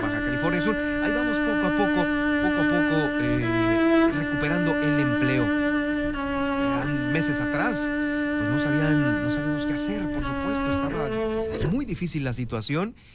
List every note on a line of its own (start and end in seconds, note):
0.00 3.41 D4
3.41 4.09 E4
4.10 6.14 D4
6.14 6.82 C#4
6.82 10.22 D4
10.22 10.90 C#4
10.92 11.61 A3